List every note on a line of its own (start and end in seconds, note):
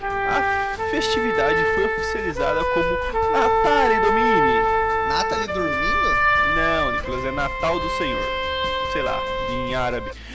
0.00 0.77 G4
0.77 2.33 A4
2.35 3.13 B4
3.13 5.47 A4
5.47 7.03 D5
7.03 10.13 C5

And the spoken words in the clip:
a festividade foi oficializada como Natale Domini. Natale dormindo? Não, Nicolas, é Natal do Senhor. Sei lá, em árabe.